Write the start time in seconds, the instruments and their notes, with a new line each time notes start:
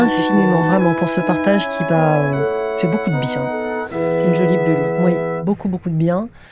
0.00 tuba D#4, trombone F#4, horn B4, trumpet A5
0.78 tuba E4, trombone E4, trumpet G#5
1.18 tuba D#4
1.55 tuba C#4, horn C#5
1.94 tuba B3
2.32 tuba A3, trumpet F#5
3.11 tuba B3, trombone D#4, horn B4
3.50 horn A4
3.90 tuba E3, trombone B3, horn G#4, trumpet E5